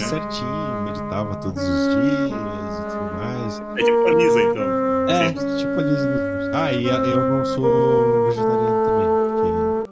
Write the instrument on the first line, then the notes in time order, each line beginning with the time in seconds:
bassoon
0.00 G#3
1.55 C#4
2.29 G#3
3.79 A#3
4.56 C4
5.34 C#4
6.83 C4
7.61 A#3
8.34 A3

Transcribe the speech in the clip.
certinho, meditava todos os dias e tudo mais. É tipo a Lisa, então. É, tipo a Lisa dos Simpsons. Ah, e eu não sou vegetariano também, porque